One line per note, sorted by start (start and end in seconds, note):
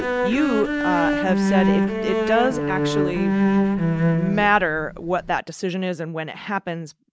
0.00 0.31 B3
0.34 0.65 C#4
0.65 1.26 D4
1.26 1.88 G3
1.88 2.50 A3
2.50 3.12 D3
3.15 3.77 G3
3.77 4.39 E3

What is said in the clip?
you uh, have said it, it does actually matter what that decision is and when it happens